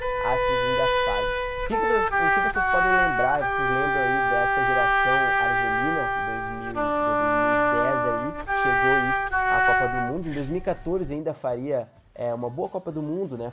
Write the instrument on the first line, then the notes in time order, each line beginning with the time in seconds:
oboe
0.00 B4
1.70 A4
2.10 G4
2.53 F#4
3.40 G4
6.73 D4
8.47 G4
9.30 F#4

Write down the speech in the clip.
à segunda fase. O que, que vocês, o que vocês podem lembrar, vocês lembram aí dessa geração argelina 2000, de 2010 aí, chegou aí a Copa do Mundo. Em 2014 ainda faria é, uma boa Copa do Mundo, né?